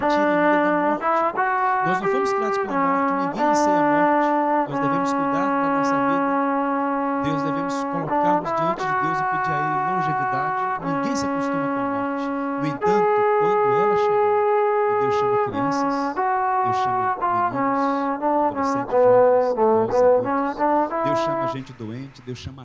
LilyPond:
\new Staff \with { instrumentName = "trombone" } { \time 4/4 \tempo 4 = 89 d'4. e'8 fis'4 g'4 | cis'4 d'2 cis'4~ | cis'1 | d'8 e'8 fis'2. |
cis'2. gis'4~ | gis'2. cis'4 | fis'4. f'8 cis'4 d'8 cis'8 | b4 a8 b8 cis'8 d'8 e'4 | }